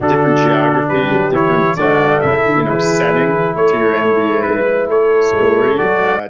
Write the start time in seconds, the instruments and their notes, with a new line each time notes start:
0.00 tuba D3, trombone D4, horn F#4, trumpet A4
0.88 tuba G3, horn G4, trumpet B4
1.11 tuba F#3
1.32 tuba E3, trombone E4, trumpet C#5
1.76 tuba D3, trombone F#4, horn A4, trumpet D5
2.21 tuba C#3, trombone E4, trumpet E5
2.45 tuba D3
2.65 tuba E3, horn G#4, trumpet B4
3.54 tuba A3, horn A4, trumpet C#5
4.42 tuba G#3, trumpet B4, horn B4
4.87 tuba A3, horn A4, trumpet C#5
5.32 tuba G#3
5.77 tuba F#3, trombone F#4, trumpet D5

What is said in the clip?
different geography, different uh, you know setting to your NBA Mhm. story uh,